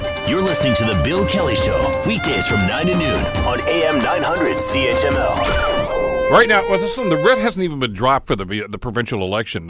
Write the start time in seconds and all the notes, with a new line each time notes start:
0.00 D5
1.09 C5
2.17 F5
2.69 D#5
3.20 D5
4.31 C5
5.36 D5
5.87 C5
6.41 A#4
6.99 C5